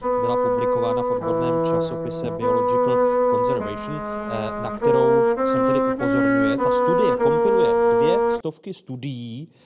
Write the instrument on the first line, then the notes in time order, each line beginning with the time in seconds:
bassoon
0.01 B3
1.20 E3
2.39 B3
3.58 G#3
4.80 A#3
5.36 C4
5.97 C#4
6.57 B3
7.18 A#3